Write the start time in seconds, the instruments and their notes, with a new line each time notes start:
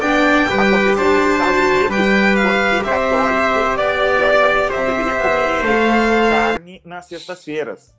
0.00 double bass B3, viola D4, trumpet D5, violin G5
0.49 double bass G3, viola G4, trumpet B4
0.96 double bass D4, trumpet C5, violin A5
1.41 viola F#4
1.86 double bass G3, viola G4, trumpet B4, violin G5
2.35 violin F5
2.83 double bass C4, trumpet C5, violin E5
3.76 double bass B3, violin D5, trumpet D5
4.69 double bass C4, trumpet C5, violin E5
5.18 double bass B3
5.61 double bass A3, viola A4, violin F5